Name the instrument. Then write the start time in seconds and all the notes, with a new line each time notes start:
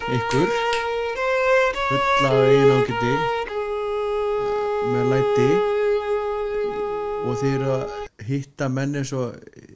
violin
0.00 A#4
1.15 C5
1.74 C#5
2.30 G#4
2.88 A#4
3.48 G#4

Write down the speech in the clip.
ykkur fulla af einu ágæti eh, með læti og þið eru að hitta menni svo